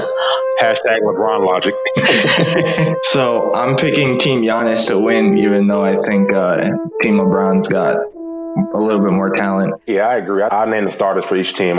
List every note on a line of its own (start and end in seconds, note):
0.00 0.81 C5
0.83 1.60 A#4
1.60 4.44 C5
4.49 4.85 D5
4.85 5.66 G4
5.69 6.07 A4
6.07 6.48 B4
6.51 6.91 E4
6.91 7.69 A4
7.69 8.10 G#4
8.14 9.76 E4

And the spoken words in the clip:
Hashtag LeBron logic. so I'm picking Team Giannis to win, even though I think uh, Team LeBron's got a little bit more talent. Yeah, I agree. I, I named the starters for each team.